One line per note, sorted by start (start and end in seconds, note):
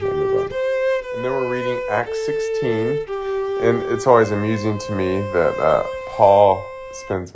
0.00 0.50 G4
0.50 1.01 C5
1.02 2.03 B4
2.05 3.06 A4
3.06 4.08 G4
4.09 7.13 C5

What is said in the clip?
we'll move on. And then we're reading Acts 16, and it's always amusing to me that uh, Paul spends